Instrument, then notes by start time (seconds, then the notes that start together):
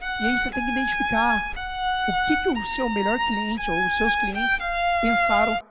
violin
0.00 F#5
0.52 G#5
1.56 F#5
2.55 A#5
3.57 G#5
4.34 G5
4.59 F5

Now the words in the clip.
E aí você tem que identificar o que, que o seu melhor cliente ou os seus clientes pensaram